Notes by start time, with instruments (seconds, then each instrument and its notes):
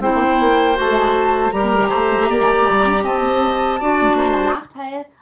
0.00 bassoon C4, clarinet E4, oboe C5, flute G5
0.40 bassoon A#3
0.75 bassoon A3, clarinet F#4, flute A5
1.51 bassoon G3, clarinet G4, oboe A#4, flute A#5
1.89 bassoon A3, oboe C5
2.29 bassoon A#3, oboe D5
2.69 bassoon G3
3.04 bassoon C4, oboe D#5, flute A5
3.80 bassoon D4, clarinet F#4, oboe D5
4.16 oboe C5